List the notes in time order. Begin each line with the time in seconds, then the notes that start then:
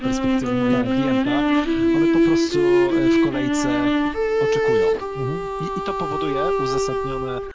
0.00 C4
0.42 B3
0.84 C4
1.25 D4
1.66 E4
2.51 F4
2.89 E4
3.31 D4
4.14 A4
4.99 G4